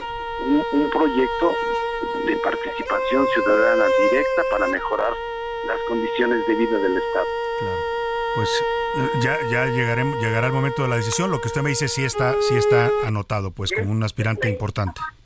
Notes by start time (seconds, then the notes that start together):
0.00 A#4
2.85 C5
4.76 A#4
12.12 G#4